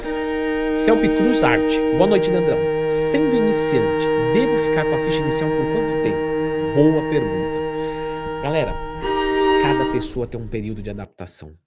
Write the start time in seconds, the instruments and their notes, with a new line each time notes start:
0.00 viola D#4, cello D#4, violin A#4 G5
2.02 cello D#3
9.01 cello D#4, viola G4, violin A#5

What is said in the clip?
Felpe Cruz Arte. Boa noite, Leandrão. Sendo iniciante, devo ficar com a ficha inicial por quanto tempo? Boa pergunta. Galera, cada pessoa tem um período de adaptação.